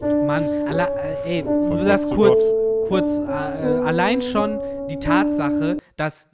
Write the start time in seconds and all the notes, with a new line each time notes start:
0.01 D4
0.71 C#4
1.46 D4
2.18 A3
2.91 D4
3.25 C#4
3.62 B3
4.34 C#4
5.04 D4